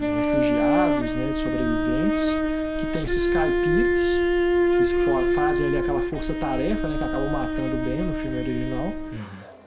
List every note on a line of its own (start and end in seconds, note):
0.00 1.00 D4
1.00 3.04 D#4
3.06 6.12 F4
6.14 9.17 D#4